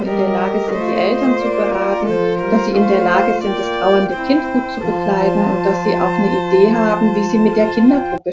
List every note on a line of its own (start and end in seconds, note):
0.00 0.68 G3
0.00 0.70 G4
0.00 0.72 A#4
0.00 1.39 D#5
0.71 1.39 A3
0.71 4.11 F4
0.71 1.72 C5
1.39 2.07 A#3
1.39 2.08 D5
1.72 2.05 A#4
2.05 2.40 F3
2.05 2.37 A4
2.05 2.73 C5
2.37 2.74 G3
2.37 2.72 A#4
2.73 3.43 A3
2.73 3.40 C5
2.73 3.41 F5
3.40 4.11 A#3
3.40 4.08 D5
3.40 4.79 G5
4.10 4.80 C4
4.10 4.78 E4
4.10 8.18 C5
4.78 7.52 F3
4.78 8.18 F4
4.78 7.86 A5
7.52 8.18 F4
7.87 8.18 G5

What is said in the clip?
in der Lage sind, die Eltern zu beraten, dass sie in der Lage sind, das trauernde Kind gut zu begleiten und dass sie auch eine Idee haben, wie sie mit der Kindergruppe